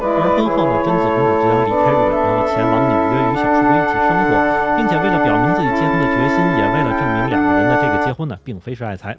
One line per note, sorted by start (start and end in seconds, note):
0.00 0.43 G#3
0.00 1.67 E4
0.00 0.42 B4
0.00 0.42 D5
0.42 0.84 E3
0.42 0.84 G#4
0.42 1.69 C#5
0.84 1.67 A3
0.84 8.11 A4
1.67 2.50 B3
1.67 2.51 D4
1.67 2.10 D5
2.10 3.33 E5
2.50 3.32 C#4
2.50 3.35 E4
3.32 4.16 D4
3.32 5.65 D4
3.32 5.61 F#5
4.19 4.98 D3
4.98 5.61 D4
5.61 7.28 C#4
5.61 7.29 E4
5.61 6.86 A5
6.87 7.29 G5
7.28 8.11 D4
7.28 8.11 F#5